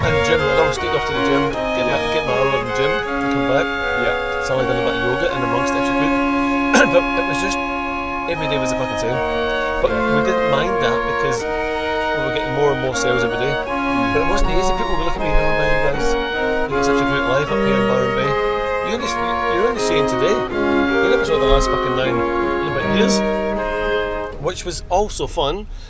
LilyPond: <<
  \new Staff \with { instrumentName = "oboe" } { \time 4/4 \tempo 4 = 79 f''4 fis''4 gis''4. fis''8 | f''2 fis''4 gis''4~ | gis''1 | fis''4 f''8 dis''8 cis''4 fis''4~ |
fis''4 f''8 fis''8 gis''4 ais''4 | gis''4 fis''4 f''4 dis''4~ | dis''4 cis''4 dis''4 f''4 | dis''4 cis''2 c''4 | }
  \new Staff \with { instrumentName = "violin" } { \time 4/4 cis''8 c''8 ais'4 dis''4 cis''8 c''8 | cis''1~ | cis''2. dis''4 | cis''4 c''4 ais'2~ |
ais'4 cis''2. | c''4 ais'4 gis'8 cis''4. | c''4 ais'4 gis'8 fis'8 f'8 g'8 | gis'8 fis'8 f'4 ais'4 gis'4 | }
  \new Staff \with { instrumentName = "trombone" } { \time 4/4 ais'8 gis'8 fis'8 f'8 dis'4 gis'4~ | gis'2 cis'4 f'4~ | f'2. dis'4~ | dis'4 f'2 dis'4~ |
dis'4 cis'8 dis'8 f'4 fis'8 f'8 | dis'4 cis'8 dis'8 f'4 ais'4 | gis'4 f'4 dis'4 gis8 ais8 | c'4 cis'4 dis'2 | }
  \new Staff \with { instrumentName = "double bass" } { \time 4/4 ais4 dis'8 cis'8 c'8 ais8 gis4 | cis'4 b4 ais4 cis'4~ | cis'2. c'4 | ais4 a4 ais4 dis'4~ |
dis'4 ais4 cis'4 fis4 | gis4 ais8 c'8 cis'4 g4 | gis4 ais4 c'4 cis'4 | gis4 ais8 gis8 g4 gis4 | }
>>